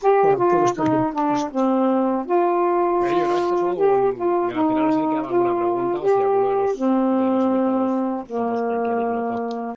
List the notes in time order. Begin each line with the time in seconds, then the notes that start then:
0.01 G4
0.36 F4
0.75 D#4
1.12 D4
1.51 C4
2.25 F4
3.75 G4
4.15 F4
4.52 D#4
5.26 F4
5.99 G4
6.75 C4
8.26 A#3